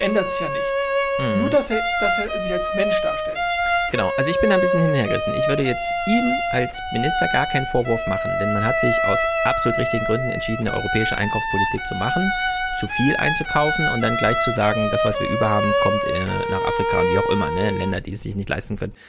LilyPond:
\new Staff \with { instrumentName = "violin" } { \time 4/4 \tempo 4 = 107 cis''2. f''4 | dis''2 f''4 cis''4~ | cis''4 dis''4 f''2 | fis''2 e''2~ |
e''2. fis''4 | a''4 fis''2 gis''4 | fis''4 e''4 dis''4 cis''4~ | cis''4 ais'2. | }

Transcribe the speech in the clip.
ändert sich ja nichts. Mhm. Nur, dass er, dass er sich als Mensch darstellt. Genau, also ich bin da ein bisschen hinhergerissen. Ich würde jetzt ihm als Minister gar keinen Vorwurf machen, denn man hat sich aus absolut richtigen Gründen entschieden, eine europäische Einkaufspolitik zu machen, zu viel einzukaufen und dann gleich zu sagen, das, was wir überhaben, kommt äh, nach Afrika und wie auch immer, ne, Länder, die es sich nicht leisten können.